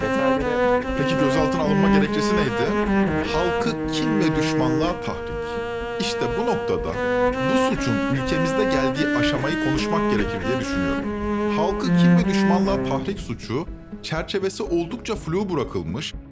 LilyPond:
\new Staff \with { instrumentName = "cello" } { \time 4/4 \tempo 4 = 147 c'4 b4 c'2 | g4 gis4 ais8 gis8 g8 dis8 | ais4 dis2. | ais1~ |
ais4 b4 c'4 cis'4 | c'2 d'4 dis'4 | gis4 ais8 c'8 cis'4 gis4~ | gis4 f4 g4 c4 | }